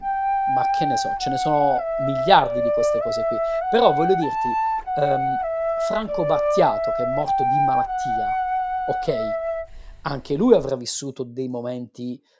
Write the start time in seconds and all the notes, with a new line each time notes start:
0.00 G5
1.18 F#5
1.78 E5
2.40 D5
3.00 E5
3.60 F#5
4.21 A5
4.84 F#5
5.42 E5
6.07 D5
6.63 E5
7.25 G5
7.85 F#5
9.06 E5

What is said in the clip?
ma, che ne so, ce ne sono miliardi di queste cose qui. Però voglio dirti, ehm, Franco Battiato che è morto di malattia, ok? Anche lui avrà vissuto dei momenti